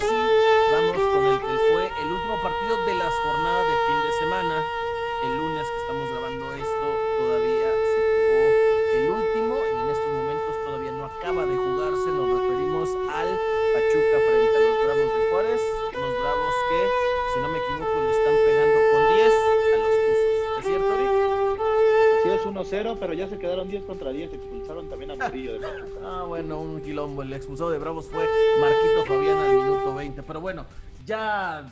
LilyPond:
\new Staff \with { instrumentName = "violin" } { \time 4/4 \tempo 4 = 64 a'4 g'8 a'8 ais'2~ | ais'2. a'4~ | a'1 | fis'2 a'2~ |
a'4 b'2 a'4~ | a'2 g'4 a'4 | g'1~ | g'2 a'4 g'4 | }